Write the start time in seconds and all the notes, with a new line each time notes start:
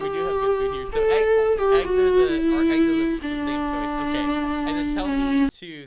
0.00 G4
0.92 A4
1.58 G4
1.84 F#4
2.28 E4
3.21 D4
5.04 C#4